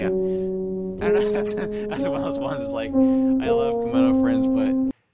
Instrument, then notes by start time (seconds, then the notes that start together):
tuba
0.00 F#3
1.00 G#3
1.97 C#4
2.92 C4
3.45 A#3
3.92 C4